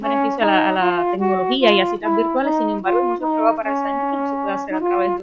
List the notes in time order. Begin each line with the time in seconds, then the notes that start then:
0.01 C#4
0.39 D#4
0.78 F4
1.17 F#4
1.57 F4
2.00 E4
2.41 D#4
2.81 F4
3.19 D#4
3.60 C#4
4.70 D#4
4.79 F4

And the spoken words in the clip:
beneficio a la, a la tecnología y a citas virtuales, sin embargo, hay muchas pruebas para Alzheimer que no se puede hacer a través de